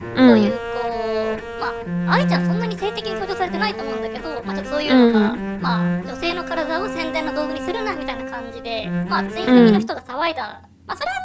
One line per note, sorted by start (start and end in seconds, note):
0.00 0.47 A#2
0.47 0.92 A#3
0.92 1.38 A3
1.39 1.85 A#3
1.85 2.78 F3
2.79 3.01 A#3
3.01 3.23 A3
3.23 3.46 A#3
3.48 3.71 G3
3.71 4.17 A3
4.20 4.43 A#3
4.43 4.64 G3
4.64 4.86 C4
4.86 5.09 A#3
5.10 5.34 A3
5.36 5.59 G3
5.60 6.03 F3
6.03 8.82 C4
8.83 9.06 F3
9.06 9.29 G3
9.29 9.52 A3
9.56 9.75 F3